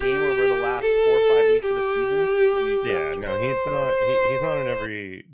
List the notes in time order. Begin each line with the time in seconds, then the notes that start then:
0.00 G4
0.81 A4
1.61 G4
3.26 C5